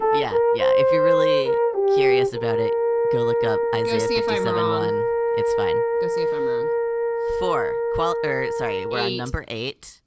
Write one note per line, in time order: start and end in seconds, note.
0.00 0.28 A4
0.31 0.58 A#4
0.58 1.45 C5
1.45 1.74 A#4
1.74 2.31 G4
2.33 9.36 A#4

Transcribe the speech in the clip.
Yeah, yeah. If you're really curious about it, go look up Isaiah see if I'm 57 wrong. 1. It's fine. Go see if I'm wrong. Four, qual- or sorry, we're on number eight.